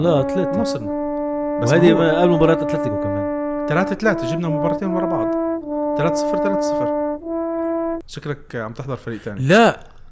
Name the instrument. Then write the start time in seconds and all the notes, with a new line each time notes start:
horn
0.00 C#4
0.79 D4
4.02 E4
4.42 D4
4.80 E4
5.60 D4
7.20 E4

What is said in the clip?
لا ثلاثة. ما وصلنا. بس وهذه قبل مباراة أتلتيكو كمان. 3 3 جبنا مباراتين ورا بعض. 3 0 3 0 شكلك عم تحضر فريق ثاني لا